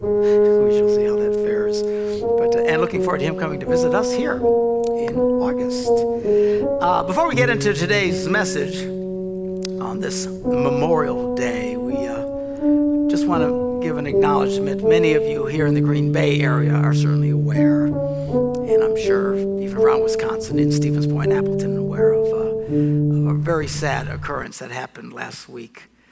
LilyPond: \new Staff \with { instrumentName = "tuba" } { \time 4/4 \tempo 4 = 82 gis2. ais4 | fis4 b4 ais4 b4 | ais8 gis8 cis'4 cis4 fis4~ | fis2~ fis16 b4.~ b16~ |
b16 cis'4 d'4 b4 g8.~ | g16 a4 d2~ d8. | d'8 cis'8 b8 a8 g4 a4 | d4 g4 a4 d4 | }